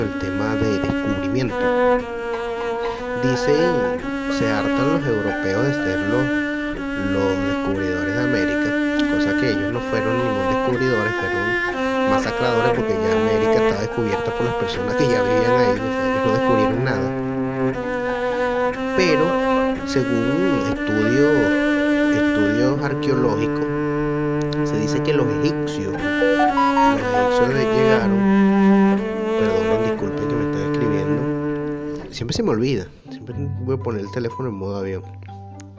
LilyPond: \new Staff \with { instrumentName = "cello" } { \time 4/4 \tempo 4 = 60 cis'4. b8 ais4 b4 | cis'4 d'4.~ d'16 cis'4 d'16~ | d'4.~ d'16 c'4 f'4 c'16~ | c'16 ais8 a4 ais4 b4 c'16~ |
c'8. c4 b4 c'4 cis'16~ | cis'8. d'2 d4~ d16~ | d2 d'8 cis'8 b8 a8 | g4 a4 d2 | }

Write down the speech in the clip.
el tema de descubrimiento. Dicen, se hartan los europeos de ser los los descubridores de América, cosa que ellos no fueron ningún descubridores, fueron masacradores porque ya América estaba descubierta por las personas que ya vivían ahí, o sea, ellos no descubrieron nada. Pero según estudios estudios arqueológicos se dice que los egipcios los egipcios llegaron perdonen, disculpen que me están escribiendo. Siempre se me olvida, siempre voy a poner el teléfono en modo avión